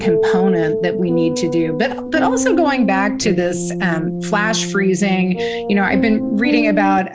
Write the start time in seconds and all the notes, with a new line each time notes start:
0.00 A3
1.07 B3
2.13 C4
3.23 F3
5.33 A#3
5.89 C4
6.43 D4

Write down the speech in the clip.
component that we need to do. But but also going back to this um, flash freezing, you know, I've been reading about